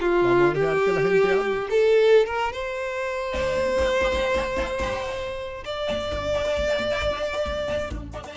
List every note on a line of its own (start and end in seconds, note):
0.00 0.55 F4
0.55 1.68 G4
1.70 2.26 A4
2.26 2.52 A#4
2.52 5.63 C5
5.64 7.90 D5